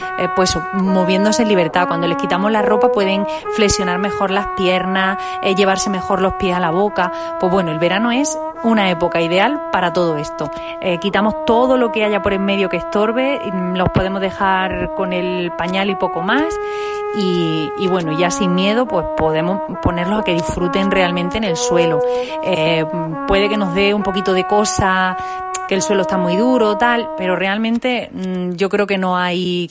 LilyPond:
\new Staff \with { instrumentName = "trombone" } { \time 4/4 \tempo 4 = 70 fis'4 dis'4 cis'4 b8 dis'8 | gis'4 fis'2. | e'4. dis'8 e'2~ | e'4 dis'4 e'2~ |
e'4 dis'4 e'8 fis'8 gis'4~ | gis'4 cis'4 dis'4 e'8 dis'8 | cis'4 b4 dis'4 cis'4 | fis'2 dis'2 | }